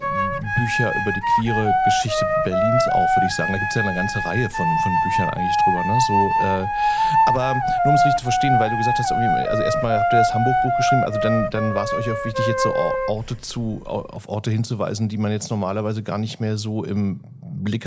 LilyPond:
\new Staff \with { instrumentName = "flute" } { \time 4/4 \tempo 4 = 146 cis''4 gis''2 ais''8 gis''8 | fis''4 dis''4 e''4 fis''4 | gis''2. a''4~ | a''4 gis''4 a''2 |
gis''4 a''4 gis''8 fis''8 f''4 | fis''4 gis''4 fis''4 dis''4 | f''4 fis''4 f''4 dis''4 | cis''2 c''2 | }